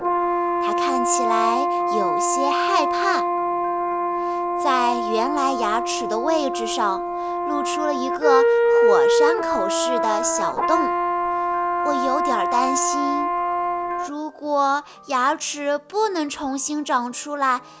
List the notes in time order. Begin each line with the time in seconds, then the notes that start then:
0.00 F4
8.21 A#4
9.37 E4
10.59 F4